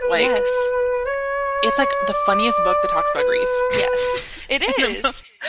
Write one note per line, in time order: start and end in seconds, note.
0.00 1.05 B4
1.05 2.10 C#5
2.10 3.15 D5
3.16 4.22 B4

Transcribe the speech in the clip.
Like, yes, it's like the funniest book that talks about grief. yes, it is.